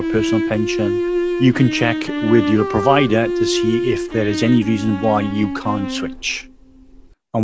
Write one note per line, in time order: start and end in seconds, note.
0.00 0.51 E4
0.54 1.53 F4
1.53 2.04 D#4
2.07 2.57 D4
2.57 3.07 G4
3.07 4.08 F4
4.11 4.61 D#4
4.61 5.62 C#4
5.62 6.12 C4